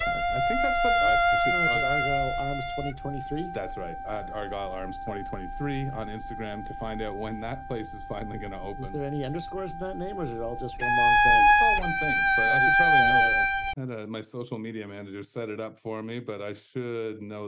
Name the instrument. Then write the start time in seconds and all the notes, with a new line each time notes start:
violin
0.00 F5
2.92 G5
10.81 G#5
11.82 G5